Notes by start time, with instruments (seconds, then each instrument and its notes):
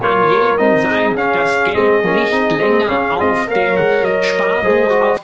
0.00 tuba A#3, trombone F4, horn A#4, trumpet C#5
0.57 tuba C4, trombone D#4, trumpet D#5
0.88 horn G#4
1.14 tuba C#4, trombone C#4, trumpet F5
1.73 tuba G#3, trombone C4, trumpet D#5
2.03 tuba A#3, trombone C#4
2.30 tuba C4, trombone D#4
2.59 tuba G#3, trombone C4
2.86 trombone C#4, tuba C#4, trumpet F5
3.17 tuba C4, trombone F4, trumpet D#5
3.47 tuba A#3, trombone A#4, horn C#5, trumpet F5
3.76 tuba G#3, trumpet F#5
4.01 tuba F#3, trumpet D#5
4.62 tuba G#3, trombone G#4, horn C5
4.89 trombone F#4